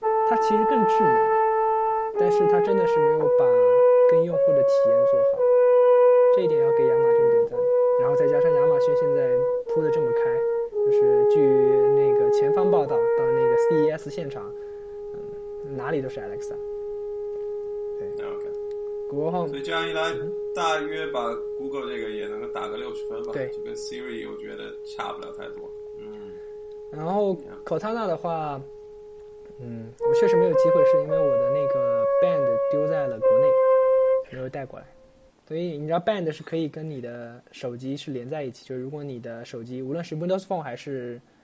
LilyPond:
\new Staff \with { instrumentName = "horn" } { \time 4/4 \tempo 4 = 56 a'2 gis'8 ais'8 b'4 | cis''4 b'4 ais'4 b'4~ | b'4 ais'4 gis'2 | ais'4 gis'2.~ |
gis'1~ | gis'1~ | gis'1 | ais'8 c''8 cis''2 c''4 | }